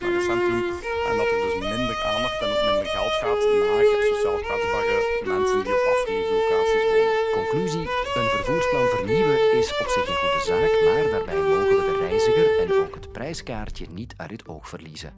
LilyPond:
\new Staff \with { instrumentName = "violin" } { \time 4/4 \tempo 4 = 149 f'2 ais'2 | dis''2 d''4 dis''4 | gis'2. ais'4~ | ais'4 fis'4 b'4 a'4~ |
a'2.~ a'8 b'8 | cis''4 b'4. a'4. | d''8 b'8 cis''4 a'2 | g'2 a'4. g'8 | }